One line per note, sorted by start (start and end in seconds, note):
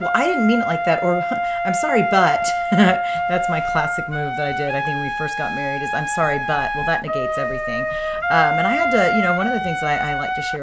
0.00 4.11 F5
4.11 4.68 F#5
4.68 7.03 G#5
7.06 8.21 D#5
8.21 9.39 F5
9.39 10.56 F#5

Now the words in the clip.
"Well, I didn't mean it like that," or "I'm sorry, but." that's my classic move that I did. I think when we first got married is "I'm sorry, but." Well, that negates everything. Um, and I had to, you know, one of the things that I, I like to share